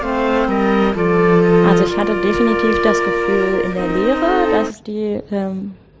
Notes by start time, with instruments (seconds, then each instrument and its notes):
0.00 cello A3, clarinet C4, viola C5, oboe F5
0.47 cello G3, viola A#4, oboe D#5
0.94 cello F3, clarinet F4, viola A4, oboe D5
1.43 oboe D#5
1.89 cello A#3, viola A#4, oboe D5
3.75 cello C4, clarinet D#4, oboe D#5
4.24 viola A4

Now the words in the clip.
Also ich hatte definitiv das Gefühl in der Lehre, dass die ähm,